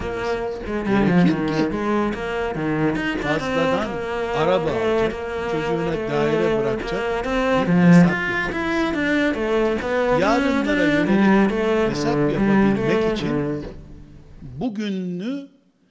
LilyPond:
\new Staff \with { instrumentName = "cello" } { \time 4/4 \tempo 4 = 141 ais4. gis8 g8 f8 dis4 | gis4 ais4 dis4 dis'8 d'8 | c'4 ais2 a4 | ais2 a2 |
ais4 c'4 f4 f'4 | e'4 d'4 a4 b4 | cis'4 d'4 g4 a4 | d4 g4 a4 d4 | }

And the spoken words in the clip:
demesi gerekir ki fazladan araba alacak, çocuğuna daire bırakacak bir hesap yapabilsin. Yarınlara yönelik hesap yapabilmek için bugününü